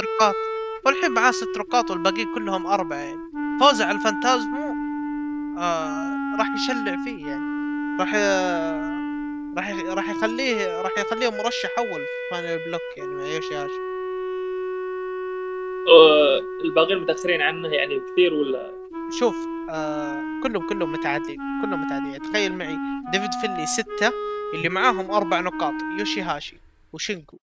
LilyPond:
\new Staff \with { instrumentName = "clarinet" } { \time 4/4 \tempo 4 = 73 a'4 fis'4 e'2 | d'2. cis'4~ | cis'8. d'2. e'16~ | e'8. a'4 b'2 fis'16~ |
fis'1~ | fis'2. e'4 | dis'4 e'4 cis'4 dis'8 cis'8 | b4 gis'4 fis'8 e'8 dis'4 | }